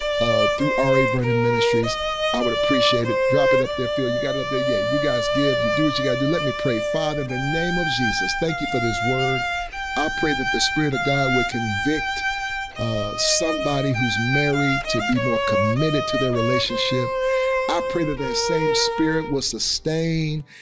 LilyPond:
\new Staff \with { instrumentName = "violin" } { \time 4/4 \tempo 4 = 99 d''4 c''4 ais'4 dis''4 | d''4 c''4 d''2~ | d''1 | g''2 f''2 |
g''2 f''4 g''4~ | g''4 dis''2 g''4 | f''8 dis''16 f''16 cis''4 dis''4 cis''8 c''8~ | c''2 ais'2 | }